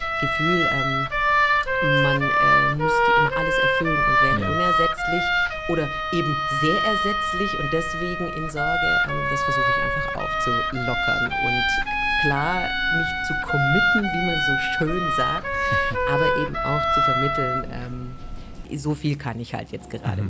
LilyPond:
\new Staff \with { instrumentName = "oboe" } { \time 4/4 \tempo 4 = 109 e''2 d''4 c''4 | d''4 ais'4 c''4 d''4 | dis''4 f''4 dis''2~ | dis''2.~ dis''8 f''8~ |
f''8 cis''2 dis''4 f''8~ | f''8 g''4 gis''4 fis''4.~ | fis''8 f''4 fis''4. dis''4 | cis''4 b'4 e''2 | }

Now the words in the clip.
Gefühl, ähm, man äh, müsste immer alles erfüllen und wäre ja. unersetzlich oder eben sehr ersetzlich und deswegen in Sorge, ähm, das versuche ich einfach aufzulockern und klar mich zu committen, wie man so schön sagt, aber eben auch zu vermitteln, ähm, so viel kann ich halt jetzt gerade mhm.